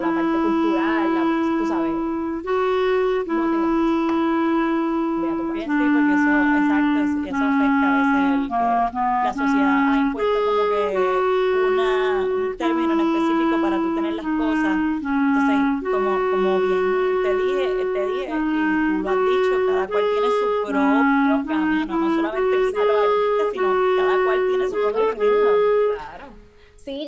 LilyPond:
\new Staff \with { instrumentName = "clarinet" } { \time 4/4 \tempo 4 = 74 e'2. fis'4 | e'2. d'4~ | d'4 cis'4. ais8 b8 cis'8~ | cis'8 gis'4 fis'2 e'8~ |
e'4. dis'4 cis'4 fis'8~ | fis'2~ fis'8 dis'4 fis'8~ | fis'8 gis'4 cis'4 dis'8 e'8 fis'8 | gis'4 fis'4. gis'16 a'16 gis'4 | }